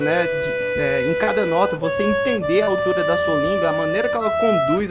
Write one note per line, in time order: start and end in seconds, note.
0.00 1.80 B4
1.81 2.40 C#5
2.40 4.19 D5
4.19 4.79 E5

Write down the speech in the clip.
né? De, é, em cada nota, você entender a altura da sua língua, a maneira que ela conduz